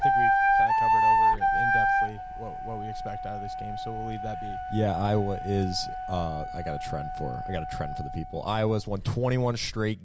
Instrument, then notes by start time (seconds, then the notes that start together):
flute
0.00 G5
0.67 A5
1.40 G5
2.07 F#5